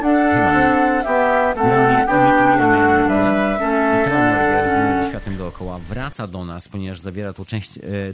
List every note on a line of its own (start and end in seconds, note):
0.00 0.51 D4
0.00 1.05 D4
0.00 1.04 A4
0.00 1.02 F#5
0.53 1.04 C4
1.02 1.56 B3
1.02 1.54 B3
1.02 1.55 G4
1.02 1.53 E5
1.54 2.05 A3
1.54 2.07 C4
1.54 2.06 A4
1.54 2.06 F#5
2.06 2.57 B3
2.06 3.57 D4
2.06 2.57 G4
2.06 2.57 G5
2.57 3.08 A3
2.57 3.08 F#4
2.57 3.08 F#5
3.08 3.59 G3
3.08 3.59 B4
3.08 4.09 E5
3.57 4.07 A3
3.57 4.08 C#4
3.57 5.11 A4
4.07 5.09 D3
4.07 4.62 D4
4.07 5.13 F#5
4.62 5.12 C#4